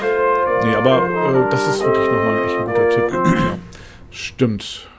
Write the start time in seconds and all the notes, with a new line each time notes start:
0.00 A3 F4 C5
0.45 A#3 D5
0.67 A#4
0.91 F3 C5
1.11 D#4 A4
1.33 G3 D4 G4 A#4
1.79 A3 C4 D#5
2.25 F4
2.66 A#3 D5
3.11 F3 C4 C5